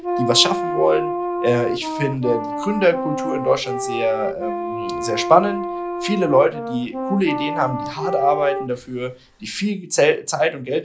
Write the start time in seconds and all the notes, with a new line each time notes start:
0.00 F4
1.78 D#4
2.18 D4
2.87 C4
3.62 G4
4.34 F4
6.48 A#3
6.89 C4
7.22 D4
7.96 G4